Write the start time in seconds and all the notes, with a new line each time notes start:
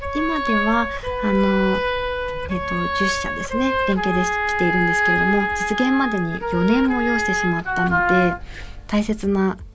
0.00 C#5
1.03 B4
2.49 C#5
3.49 C5
3.96 G#4
6.41 A#4
6.88 G#4
7.65 F#4
7.89 F4